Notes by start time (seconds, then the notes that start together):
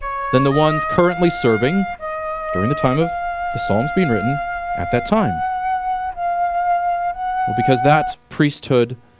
0.01 C#5
0.50 D#5
0.97 F5
1.98 D#5
2.99 F5
5.13 F#5
6.14 F5
7.12 F#5